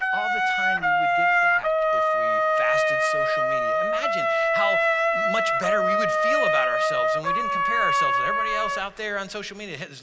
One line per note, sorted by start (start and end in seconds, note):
0.00 0.80 F#5
0.81 1.61 F5
1.63 4.02 D#5
4.02 5.62 E5
5.63 7.23 D#5
7.23 8.83 C#5